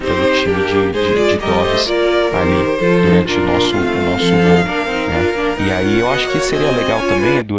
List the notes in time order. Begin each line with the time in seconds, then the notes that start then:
0.00 C4 D#4 G4 C5
0.45 A#3 D4 G4
0.92 G#3 D#4 G#4 C5
1.14 F4 D5
1.39 G3 G4 A#4 D#5
1.62 A3 C5
1.85 A#3 F4 A#4 D5
2.31 D#3 G4 C5
2.78 F3 F4 A4
3.03 D#4
3.24 A#2 D4 F4 A#4
3.72 A3 C4 F5
4.18 F3 A4
4.42 D4
4.55 D#4
4.64 A#3 D4 A#4
4.86 C4 D#4
5.12 D4 F4
5.33 A#3 D4
5.56 D#4 F#5
5.82 C#4 F4
6.03 B3 F#4 D#5
6.25 A#3 C#5
6.50 C4 D#5 G#5
6.96 C#4 F4 C#5
7.19 D4 B4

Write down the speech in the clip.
pelo time de, de, de Doves ali durante o nosso, o nosso voo, né? E aí eu acho que seria legal também, Edu,